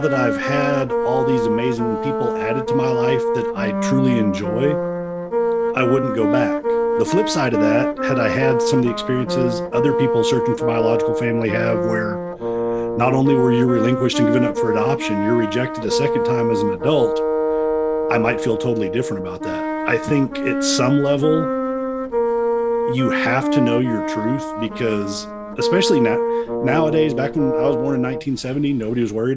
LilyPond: \new Staff \with { instrumentName = "bassoon" } { \time 4/4 \tempo 4 = 68 cis'8 c'8 ais4 a4 ais4 | g4 f4 ais8 c'8 d'8 ais8 | dis'8 d'8 c'8 ais8 gis8 f8 ais4 | dis4 f4 ais,4 ais8 c'8 |
d'8 ais8 dis'4 ais4 dis4~ | dis2 dis'4 cis'4 | c'4 ais4 c'8 d'8 dis'4 | gis4 ais4 ais,4 dis4 | }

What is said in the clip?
that I've had all these amazing people added to my life that I truly enjoy, I wouldn't go back. The flip side of that, had I had some of the experiences other people searching for biological family have, where not only were you relinquished and given up for adoption, you're rejected a second time as an adult, I might feel totally different about that. I think at some level, you have to know your truth because, especially now, nowadays, back when I was born in 1970, nobody was worried